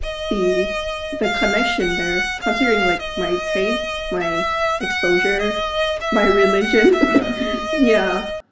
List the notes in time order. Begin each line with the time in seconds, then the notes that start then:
0.02 D#5
1.22 F5
1.79 F#5
2.41 F5
2.99 D#5
4.20 E5
4.80 F#5
5.39 D#5
6.00 E5
6.60 F#5
6.92 E5
7.21 D#5